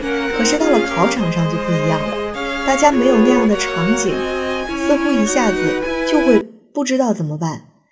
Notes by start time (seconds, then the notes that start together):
0.00 A#3 C#4 A#4 F#5
0.31 C4 D#4
0.57 C#4 F4 G#4 F5
0.88 G4 A#4
1.15 G#3 G#4 C5 D#5
2.34 C#4 C#5 F5
2.90 B3 F4 G#4 C#5
3.49 A#3 F#4 C#5 F#5
4.06 C4 D#5 G#5
4.68 C#4 E4 C#5
5.24 D#4 F#4 F#5
5.55 B4
5.81 E4 G#5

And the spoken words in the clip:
可是到了考场上就不一样了。大家没有那样的场景，似乎一下子就会不知道怎么办，